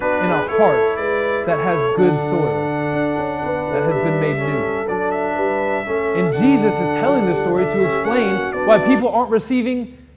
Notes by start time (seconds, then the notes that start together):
0.00 B3 D4 F#4 B4
0.26 G#4
0.46 A3 E4 A4 C#5
0.96 G#3 B4 D5
1.48 A3 A4 C#5
1.95 D3 D4 F#5
2.92 D4
3.17 C#4
3.40 B3 B4
3.69 A3
3.89 G3 E5
4.38 C#4 A4
4.87 F#3 D4 D5
5.11 E5
5.34 G3 B4
5.85 A3 C#4 A4
6.32 D3 D4 F#5
7.06 F#3
7.31 G3
7.56 A3 E5
7.79 C#4 G4
8.03 A#3 F#4 F#5
8.52 B3 D4 D5